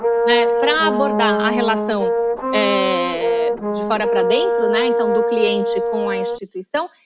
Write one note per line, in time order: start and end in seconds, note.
0.00 0.77 A#3
0.77 1.96 G#3
1.96 2.36 A#3
2.40 3.17 C4
3.17 3.57 A#3
3.58 3.98 G#3
3.99 6.39 A#3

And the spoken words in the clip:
né? Para abordar a relação é, de fora para dentro, né? Então, do cliente com a instituição